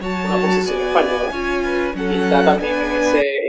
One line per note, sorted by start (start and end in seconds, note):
0.00 0.65 F#3
0.00 1.31 F#4
0.00 0.65 C#5
0.00 0.66 A5
0.65 1.29 B3
0.65 1.30 D5
0.65 1.95 G#5
1.31 1.94 C#4
1.31 1.93 F4
1.31 1.63 C#5
1.64 1.96 B4
1.93 2.59 F#3
1.93 2.58 C#4
1.93 2.60 A4
1.93 2.59 F#5
2.59 3.22 B3
2.59 3.22 D4
2.59 3.22 B4
2.59 3.22 G#5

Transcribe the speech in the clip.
una posesión española y está también en ese,